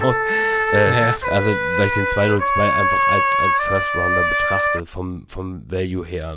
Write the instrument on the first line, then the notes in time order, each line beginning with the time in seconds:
trumpet
0.00 A4
1.22 B4
2.39 C#5
3.58 D5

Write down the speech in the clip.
aus. Äh, ja, ja. Also weil ich den 202 einfach als als First Rounder betrachte vom vom Value her.